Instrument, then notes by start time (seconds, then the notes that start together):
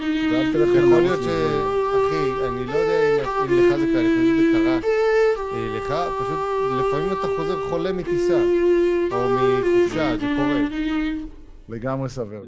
viola
0.00 D#4
0.55 F4
1.07 G4
2.67 A4
3.24 G4
3.48 F4
3.75 E4
4.82 A4
5.35 G4
8.06 F4
9.10 G4
9.62 F4
9.92 D#4
10.19 D4
10.70 D#4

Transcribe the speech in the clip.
ואל תלך לנערות. יכול להיות ש... אחי, אני לא יודע אם, אם לך זה קרה, אני חושב שזה קרה. אה, לך, פשוט לפעמים אתה חוזר חולה מטיסה, או מחופשה, זה קורה. לגמרי סביר.